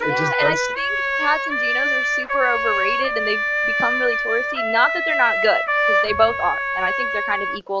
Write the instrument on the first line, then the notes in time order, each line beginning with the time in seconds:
trumpet
0.00 B4
0.75 C#5
1.49 D5
2.28 C#5
3.03 D5
4.56 E5
5.67 D5
6.07 C#5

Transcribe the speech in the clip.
It yeah, just and I think Pat's and Geno's are super overrated, and they've become really touristy. Not that they're not good, because they both are, and I think they're kind of equal.